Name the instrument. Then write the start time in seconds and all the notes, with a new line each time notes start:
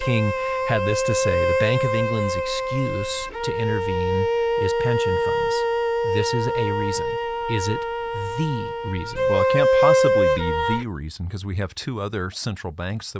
violin
0.00 C5
3.33 A#4
9.15 C5
10.38 A#4